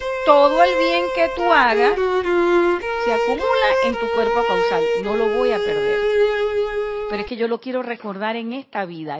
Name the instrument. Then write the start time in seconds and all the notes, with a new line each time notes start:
violin
0.00 C5
1.37 A#4
1.70 G#4
1.97 F#4
2.24 F4
2.81 A#4
3.38 C5
3.92 A#4
5.02 G#4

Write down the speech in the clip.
todo el bien que tú hagas se acumula en tu cuerpo causal. No lo voy a perder. Pero es que yo lo quiero recordar en esta vida.